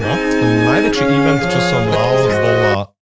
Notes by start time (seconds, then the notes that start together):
0.00 C4 D#4 G#4 G#5
0.93 C#4 F5
1.37 F3 G#4 C#5
1.87 G#3 C5 D#5
2.32 F#4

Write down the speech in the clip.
No. Najväčší event, čo som mal, si bola